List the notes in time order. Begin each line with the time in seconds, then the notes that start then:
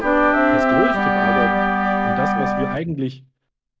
0.00 B3 D4 G4 D5
0.33 C4 E5
0.62 C4
0.93 G3 B3 D5